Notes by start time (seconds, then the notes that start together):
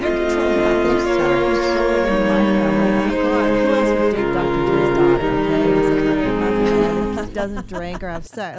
0.00 A3 C4 F4 D#5
1.05 A#3 C#5
2.08 G3 D#4
3.09 G#3 C5
4.14 C#3 F4 A#4
4.65 G3
4.96 F3
5.19 D#3 G3 D#4
6.22 G#2 C4 G#4